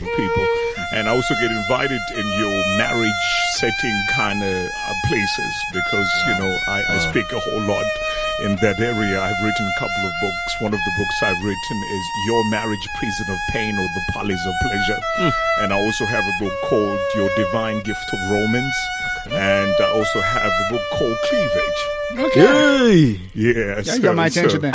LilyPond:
\new Staff \with { instrumentName = "violin" } { \time 4/4 \tempo 4 = 84 ais'4 f''2 dis''4 | f''4 g''4 gis''2 | f''4 fis''4 dis''2 | f''2. gis''4 |
ais''2 gis''2 | fis''4 e''4 gis''4 cis''4~ | cis''4 fis''2 d''4 | e''4 d''2 c''4 | }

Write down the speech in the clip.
of people. Mm-hmm. And I also get invited in your marriage setting kind of uh, places because, you know, I, I speak a whole lot in that area. I've written a couple of books. One of the books I've written is Your Marriage Prison of Pain or The Palace of Pleasure. Hmm. And I also have a book called Your Divine Gift of Romance. And I also have a book called Cleavage. Okay. Hey. Yeah, Yeah, you got my attention there.